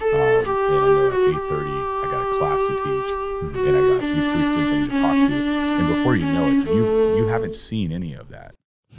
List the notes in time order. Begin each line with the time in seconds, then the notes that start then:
0.00 A4
0.45 G4
1.11 F#4
1.31 G4
3.54 F#4
4.00 D4
4.89 C#4
5.29 D4
6.20 C#4
6.65 A3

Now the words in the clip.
Um, and I know at 8:30 I got a class to teach, Mhm. and I got these three students I need to talk to. And before you know it, you've you haven't seen any of that.